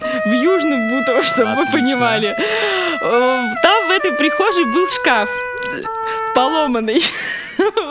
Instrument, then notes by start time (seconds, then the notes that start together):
trumpet
0.00 D#5
0.44 E5
1.44 G5
1.76 F#5
2.22 E5
3.12 F#5
3.55 E5
3.99 D5
4.46 C#5
4.91 B4
5.84 A4